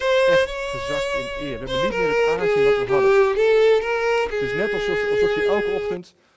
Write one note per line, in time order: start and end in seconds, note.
0.00 0.46 C5
0.46 1.65 C#5
1.67 1.90 C5
1.90 2.38 A#4
2.39 2.87 G#4
2.88 3.35 G4
3.36 3.81 A4
3.81 4.28 A#4
4.30 5.97 G#4